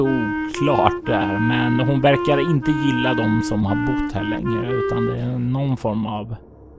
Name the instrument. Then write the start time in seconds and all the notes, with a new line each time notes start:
clarinet
0.00 D#4
0.52 F4
1.01 D#4
2.08 F4
2.58 D#4
3.64 D4
4.13 D#4
4.42 F4
4.65 G4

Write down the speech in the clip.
oklart där, men hon verkar inte gilla de som har bott här längre, utan det är någon form av